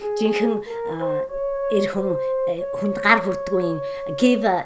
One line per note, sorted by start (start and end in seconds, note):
0.00 0.65 G#4
0.66 0.98 A#4
0.98 1.28 C5
1.28 1.92 C#5
1.94 2.57 C5
2.57 4.50 C#5